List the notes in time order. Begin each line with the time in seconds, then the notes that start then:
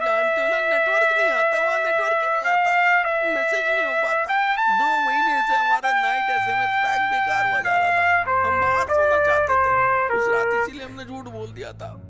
0.00 E5
2.44 F5
3.04 E5
4.28 G5
4.57 A5
5.82 G5
7.64 F5
8.26 C5
8.88 D5
9.48 C5
10.09 A#4